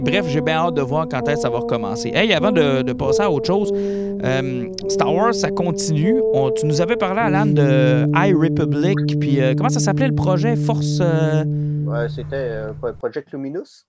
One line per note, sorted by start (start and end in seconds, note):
0.00 1.18 B3
1.18 2.37 A#3
2.37 2.97 B3
3.03 3.62 A3
3.62 4.21 G3
4.21 4.81 F#3
4.82 6.01 G3
6.01 7.19 A3
7.19 11.99 D3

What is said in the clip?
bref, j'ai bien hâte de voir quand est-ce ça va recommencer. Hey, avant de, passer à autre chose, euh, Star Wars, ça continue. tu nous avais parlé, Alan, de High Republic. Puis euh, comment ça s'appelait le projet? Force. Euh, c'était euh, Project Luminous.